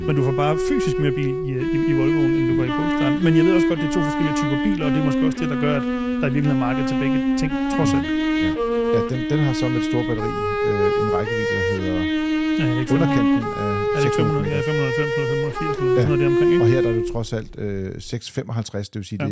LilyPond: \new Staff \with { instrumentName = "viola" } { \time 4/4 \tempo 4 = 112 fis'2. e'4~ | e'4 d'4 e'4 d'4~ | d'4 c'4 b2 | c'2 cis'4 dis'4 |
ais4 dis'2 gis'4~ | gis'4 ais'4 dis'2 | cis'4 gis'2 ais'4~ | ais'4 gis'8 fis'8 f'2 | }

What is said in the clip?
mm. men du får bare fysisk mere bil i, i, i Volvoen, end du gør i Polestar. Men jeg ved også godt, det er to forskellige typer biler, og det er måske også det, der gør, at der i virkeligheden er marked til begge ting, trods alt. Ja. Ja, den, den har så med et stort batteri øh, en rækkevidde, der hedder Ja, det er ikke 500, underkanten af er det ikke 600 500, km. ja, 590 eller 580 eller Ja. sådan noget der omkring, ikke? Og her der er du trods alt øh, 6,55, det vil sige, Ja.